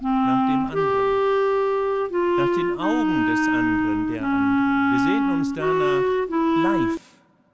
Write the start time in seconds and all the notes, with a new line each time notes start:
0.00 C4
0.72 G4
2.10 F4
2.77 D#4
4.19 C#4
5.58 F#4
6.28 E4